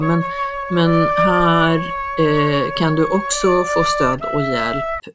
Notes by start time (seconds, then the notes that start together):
0.01 C#5
0.83 D5
1.67 C#5
3.32 D5
4.20 E5